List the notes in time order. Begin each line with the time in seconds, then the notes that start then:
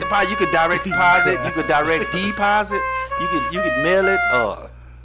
0.00 C#5
0.89 F5
1.32 C#5
2.70 C5
3.09 C#5
3.54 D#5
4.01 F5